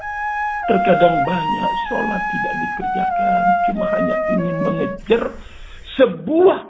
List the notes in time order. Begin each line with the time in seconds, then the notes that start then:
0.00 G#5
0.62 F5
1.24 A#5
1.84 G#5
2.79 F#5
3.10 F5
3.75 D#5
4.37 C#5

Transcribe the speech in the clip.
Terkadang banyak sholat tidak dikerjakan. Cuma hanya ingin mengejar sebuah